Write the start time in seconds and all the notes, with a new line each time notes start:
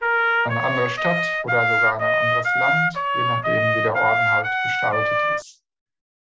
0.01 A#4
0.49 C#5
0.97 D#5
1.47 F5
1.98 D#5
2.44 F5
2.94 C#5
3.43 D#5
3.94 F5
4.43 F#5
4.91 D5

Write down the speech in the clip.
eine andere Stadt oder sogar in ein anderes Land, je nachdem, wie der Orden halt gestaltet ist.